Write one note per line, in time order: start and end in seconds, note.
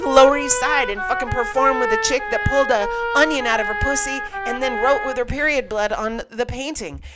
0.00 0.31 A#4
0.31 0.92 B4
0.95 1.25 F#4
1.25 1.54 G#4
1.54 2.16 A4
2.17 2.78 G#4
2.79 3.38 A#4
3.38 4.30 G#4
4.31 4.59 G4
4.59 5.20 G#4